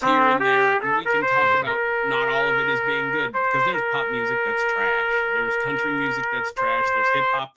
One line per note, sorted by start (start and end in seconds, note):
0.02 0.39 C4
0.39 0.81 G4
0.81 1.02 A4
1.05 1.21 A#4
1.21 1.63 C5
1.66 3.32 A#4
3.33 3.73 C5
3.73 6.55 A#4
6.56 7.39 C5